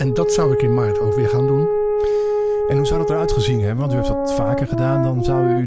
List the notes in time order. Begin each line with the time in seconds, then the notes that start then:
0.00 G#4
3.76 C#4
4.66 E4
5.16 F4